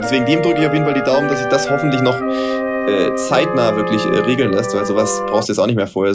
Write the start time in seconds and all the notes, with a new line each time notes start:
0.00 A#3 A#4 D5 F5
0.57 G#4
1.09 B3 G4 G5
1.66 F5
2.18 C4 C5 D#5
3.29 F3 G#4 D5
4.37 G3 G4 B4
4.92 F4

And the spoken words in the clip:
Deswegen dem drücke ich auf jeden Fall die Daumen, dass sich das hoffentlich noch äh, zeitnah wirklich äh, regeln lässt, weil sowas brauchst du jetzt auch nicht mehr vorher,